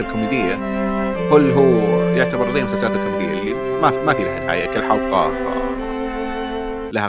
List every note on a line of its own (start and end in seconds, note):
0.00 0.55 A3
0.00 1.15 C4
0.00 2.31 C5
0.00 0.58 F5
0.55 1.13 G3
0.55 1.14 E5
1.14 2.31 F3
1.14 2.31 A4
1.14 3.45 D5
2.31 3.44 G3
2.31 4.61 G4
2.31 3.46 B4
3.44 4.59 C3
3.44 4.62 C5
3.44 5.76 E5
4.60 5.17 C4
4.60 6.91 C4
4.60 5.78 G4
5.18 5.76 B3
5.76 6.91 A3
5.76 6.91 A4
5.76 6.91 F#5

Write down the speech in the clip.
الكوميدية هو اللي هو يعتبر زي المسلسلات الكوميدية اللي ما في ما في لها نهاية كل حلقة آه لها